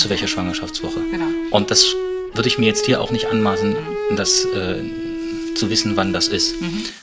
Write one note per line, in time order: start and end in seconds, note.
0.00 0.77 D#4
0.79 1.52 E4
1.52 2.29 F#4
2.33 3.06 G#4
3.06 3.82 A4
3.82 4.20 G#4
4.21 4.60 F#4
4.62 6.91 E4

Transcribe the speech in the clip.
zu welcher Schwangerschaftswoche. Genau. Und das würde ich mir jetzt hier auch nicht anmaßen, mhm. das äh, zu wissen, wann das ist. Mhm.